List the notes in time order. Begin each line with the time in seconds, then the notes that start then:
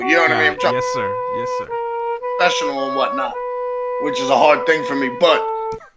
0.00 F#4
0.56 B4
1.67 A#4
2.19 B4
2.74 C#5
3.31 B4
5.23 A4